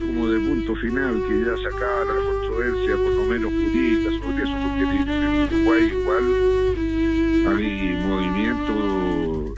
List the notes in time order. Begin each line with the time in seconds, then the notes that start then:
0.00 E4
0.88 F#4
1.71 G4
2.52 F#4
3.36 E4
4.22 C#4
5.06 D4
5.50 E4
5.90 F#4
6.76 E4
7.62 D4